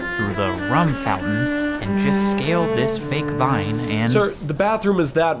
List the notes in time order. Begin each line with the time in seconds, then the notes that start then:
0.00 F4
0.34 E4
0.58 D4
0.91 C#4
1.20 D4
1.83 G3
2.44 A3
2.99 D3